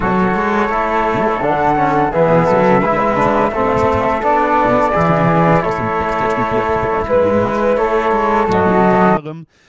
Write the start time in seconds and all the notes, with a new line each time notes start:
0.00 F#3 F#4 A4 C#5
0.35 G#3
0.68 A3 E4
1.42 D3 D4 F#5
1.76 C#4
2.11 E3 B3 G#4 E5
2.46 F#3 A4
2.80 G#3 E4 B4
3.15 D4
3.51 A3 C4 A4
4.21 B3 D4 D5
4.91 E3 E4 G#4
5.62 A3 A4 C#5
7.07 G#3 B4
7.76 A3 A4 C#5
8.11 G#3
8.47 F#3 F#4 D#5